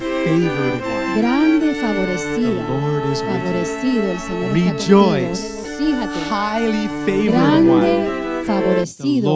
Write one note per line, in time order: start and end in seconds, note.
0.00 0.39 C4
0.00 0.40 E4
0.00 0.78 G4
0.00 0.40 C5
0.40 0.79 B3
0.40 0.81 D4
0.40 0.81 G5
0.78 1.19 C4
0.78 1.61 E4
0.78 1.18 C5
0.78 1.22 A5
1.22 1.62 C#4
1.22 1.39 A#4
1.22 1.59 G5
1.39 7.23 A4
1.59 2.42 D4
1.59 2.03 D4
1.59 2.40 F#5
2.05 2.41 D3
2.40 5.63 A3
2.40 5.63 C#4
2.40 5.62 E5
5.63 8.05 D4
5.63 6.87 D4
5.63 7.25 F#5
6.88 7.25 D3
7.25 8.05 G3
7.25 7.64 B4
7.25 7.63 D5
7.63 8.45 G4
7.63 8.03 B4
8.05 8.23 C4
8.05 8.84 E4
8.05 8.45 E5
8.23 8.43 B3
8.46 8.84 A3
8.46 8.84 A4
8.46 8.84 C5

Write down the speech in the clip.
favored one. grande favorecida, The Lord is with you. favorecido, el Señor está contigo, Rejoice. regocíjate, Highly favored grande one. favorecido